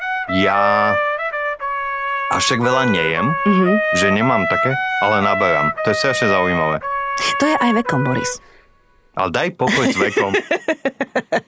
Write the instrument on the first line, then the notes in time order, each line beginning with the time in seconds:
trumpet
0.00 F#5
0.27 E5
0.53 D5
1.18 E5
1.31 D5
1.60 C#5
2.60 B4
3.14 C#5
3.65 D#5
4.19 E5
4.69 F#5
5.21 E5
5.76 D#5
6.81 C#5
7.85 B4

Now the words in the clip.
ja až tak veľa nejem, Mhm. že nemám také, ale naberám. To je strašne zaujímavé. To je aj vekom, Boris. Ale daj pokoj s vekom.